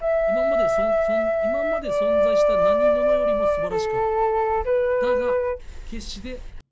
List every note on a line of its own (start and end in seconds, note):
0.00 1.82 E5
1.82 3.70 D5
3.70 4.64 A4
4.64 5.58 B4